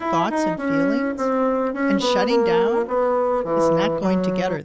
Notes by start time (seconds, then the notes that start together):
0.00 E4
0.30 D#4
0.57 C#4
1.17 C4
1.73 C#4
2.00 B3
2.28 A#3
2.87 B3
3.43 E3
4.01 F#3